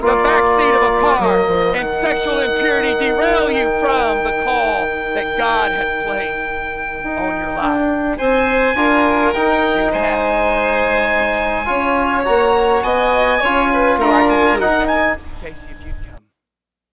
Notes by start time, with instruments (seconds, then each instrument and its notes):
0.00 bassoon A#3, trombone F4, violin A#4, oboe D5
1.18 bassoon F#3, trombone A#3, oboe D#5
1.47 bassoon F3
1.76 bassoon D#3, trombone D#4, oboe F#5
3.53 oboe G5
7.03 bassoon D#4
7.60 bassoon D4
8.17 bassoon C4, violin C5, oboe G#5
8.74 bassoon D4, trombone F4, violin A#4
9.33 trombone D#4, bassoon D#4, oboe G5
9.91 bassoon G#3, violin C5, oboe G#5
11.65 bassoon C#4, trombone F4, violin C#5
12.24 bassoon A#3, trombone F#4, oboe A#5
12.82 bassoon B3, violin D#5, oboe G#5
13.40 bassoon C#4, trombone F4, violin C#5
13.72 violin B4
13.98 bassoon D4, violin A#4, oboe A#5
14.29 oboe G#5
14.58 bassoon D#4, trombone D#4, oboe F#5
14.87 oboe G#5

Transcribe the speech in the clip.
the backseat of a car and sexual impurity derail you from the call that God has placed on your life. You have a future. So I conclude now. Casey, if you'd come.